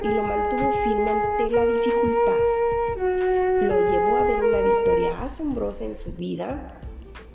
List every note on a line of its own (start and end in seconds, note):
0.00 1.48 G#4
1.51 2.96 A#4
2.96 3.69 F#4
3.69 4.41 G#4
4.41 5.15 A#4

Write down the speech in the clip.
y lo mantuvo firme ante la dificultad. Lo llevó a ver una victoria asombrosa en su vida,